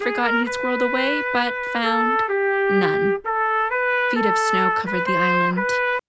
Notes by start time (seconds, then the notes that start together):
0.00 G#4
0.22 A#4
0.45 B4
1.83 A4
2.28 G4
3.24 A4
3.70 B4
4.15 A4
4.86 B4
5.06 C5
5.56 B4